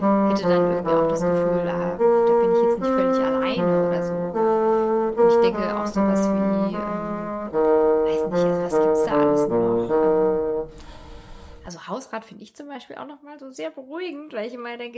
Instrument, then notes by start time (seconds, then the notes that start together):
bassoon
0.00 G3
0.42 F3
0.83 E3
1.19 F3
1.98 A#3
2.80 C4
3.55 F3
4.32 A3
5.16 A#3
5.51 G#3
5.95 G3
6.71 G#3
7.51 D#3
8.30 F3
8.69 D#3
9.09 D3
9.48 A#2
9.88 D#3